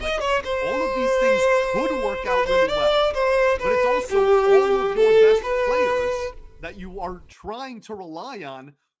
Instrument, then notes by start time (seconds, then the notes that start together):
violin
0.00 D#5
0.20 C#5
0.44 C5
2.25 B4
2.46 C5
2.68 D5
3.14 C5
3.59 B4
4.09 G4
4.96 A4
5.42 B4